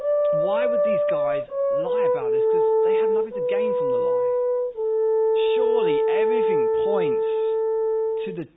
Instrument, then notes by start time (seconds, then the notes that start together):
horn
0.00 D5
1.48 C#5
1.84 B4
2.18 A4
3.31 B4
4.74 A4